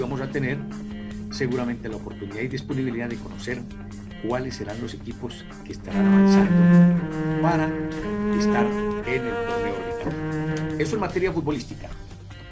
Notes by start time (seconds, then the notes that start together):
0.00 G#3
5.93 G3
6.47 F3
7.00 D#3
8.01 G#3
9.03 A#3
10.05 D#3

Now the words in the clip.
vamos a tener seguramente la oportunidad y disponibilidad de conocer cuáles serán los equipos que estarán avanzando para estar en el torneo orbital. Eso en materia futbolística.